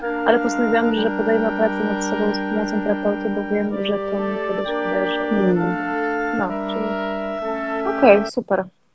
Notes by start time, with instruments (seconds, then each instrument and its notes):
0.00 bassoon A#3, clarinet D4 F5, oboe A#4
0.49 bassoon G#3
0.94 bassoon G3, clarinet G5
3.70 clarinet G4 D5
4.14 bassoon A3, oboe A4
4.63 bassoon A#3, clarinet D4, oboe G4
5.54 bassoon A3, oboe A4, clarinet F5
6.44 bassoon G3, oboe A#4, clarinet E5
7.39 bassoon A3, clarinet C#4, oboe A4
7.83 oboe G4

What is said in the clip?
Ale postanowiłam, że podejmę pracę nad sobą z pomocą terapeuty, bo wiem, że to mnie kiedyś uderzy i hmm. No, czyli okej, okay, super.